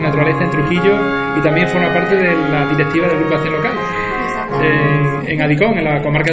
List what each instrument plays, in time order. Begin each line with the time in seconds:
0.00 double bass C#3, trombone F4, trumpet G#4, oboe C#5
0.73 double bass C#4, trombone G#4, trumpet C#5, oboe F5
1.49 double bass C4, trumpet D#5, oboe F#5
2.23 double bass C#4, trumpet C#5, oboe F5
2.97 double bass F#3, trombone A#4, oboe D#5
3.75 double bass G#3, trombone G#4, trumpet C5
4.09 trombone F#4
4.49 double bass C#3, trombone F4, trumpet G#4, oboe C#5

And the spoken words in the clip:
y naturaleza en Trujillo y también forma parte de la directiva del Grupo de Acción Local en, en Adicón, en la comarca